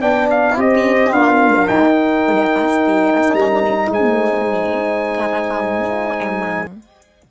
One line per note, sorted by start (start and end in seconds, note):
0.00 0.56 B3
0.00 0.56 D4
0.00 0.56 D5
0.00 0.28 G5
0.30 0.58 F5
0.56 1.11 C4
0.56 1.12 G4
0.56 1.14 C5
0.56 1.12 D#5
1.11 1.67 D4
1.11 1.66 F4
1.11 3.91 A#4
1.11 1.67 F5
1.66 6.66 D#4
1.66 3.33 D#4
1.66 3.34 G5
3.33 3.89 G3
3.33 3.89 A#5
3.89 6.66 G#3
3.89 6.67 C5
3.89 6.67 G#5